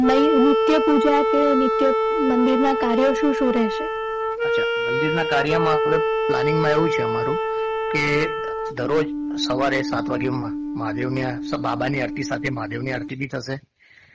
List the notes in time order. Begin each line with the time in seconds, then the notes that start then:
0.02 A4
4.37 A#4
5.46 A4
8.74 D4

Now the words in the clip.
નિત્ય પૂજા કે નિત્ય મંદિરના કાર્યો શું શું રહેશે? અચ્છા મંદિરના કાર્યમાં હવે પ્લાનિંગમાં એવું છે અમારું કે દરરોજ સવારે સાત વાગે મહાદેવની બાબાની આરતી સાથે મહાદેવની આરતી બી થશે.